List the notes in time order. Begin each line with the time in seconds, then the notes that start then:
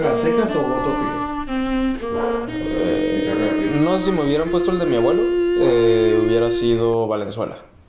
0.02 A#3
0.48 D4
1.47 C4
2.01 A#3
2.47 D#4
4.45 F4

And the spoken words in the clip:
¿Las secas o otro pido? Otra- Lizarra, ¿qué? No sé si me hubieran puesto el de mi abuelo, eh, hubiera sido Valenzuela.